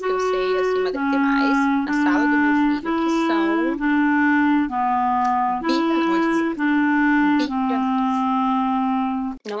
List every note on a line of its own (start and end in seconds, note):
0.00 0.93 F#4
0.93 1.86 C#4
1.86 2.80 D4
2.82 3.76 E4
3.78 4.69 D4
4.69 5.61 B3
5.61 6.55 E4
6.55 7.47 D4
7.47 9.35 C4